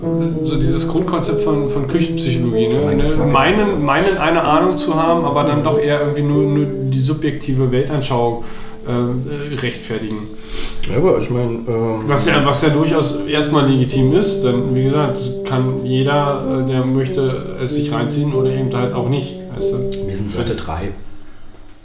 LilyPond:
\new Staff \with { instrumentName = "tuba" } { \time 4/4 \tempo 4 = 95 e8 dis8 e8 fis8 gis4 e4 | a4 b4 cis'4 d'4 | b4 a4 g4 a4~ | a1~ |
a1 | d'4 d4 g2~ | g2 c'4 fis4 | d4 g4 fis4 g4 | }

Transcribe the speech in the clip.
so dieses Grundkonzept von, von Küchenpsychologie. Ne? Ne? Meinen, meinen eine Ahnung zu haben, aber dann Mhm. doch eher irgendwie nur, nur die subjektive Weltanschauung ähm, äh, rechtfertigen. Ja, aber ich meine, ähm, Was ja, was ja durchaus erstmal legitim ist, denn wie gesagt, kann jeder, äh, der möchte, es sich reinziehen oder eben halt auch nicht. Weißt du? wir sind Seite 3.